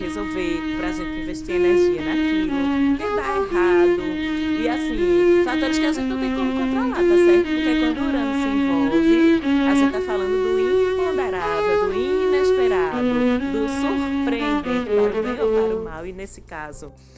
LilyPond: \new Staff \with { instrumentName = "viola" } { \time 4/4 \tempo 4 = 121 dis'2. f'4 | dis'4 cis'4 gis'8 g'8 f'4 | dis'2 f'4 dis'4 | c'2 f'4 dis'4 |
cis'2 e'4 cis'4 | fis'2. gis'4 | fis'2 b4 cis'4~ | cis'4 d'8 b8 gis8 a16 b16 a4 | }